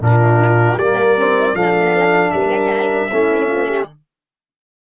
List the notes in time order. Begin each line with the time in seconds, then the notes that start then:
0.00 A#2 D4 F4 A#4
0.75 G3 A#3 A#4 D5
1.17 C4
1.54 F3 D4 A4 F5
2.30 G3 A#4 E5
3.10 A3 C#4 E4
3.47 F4
3.68 G4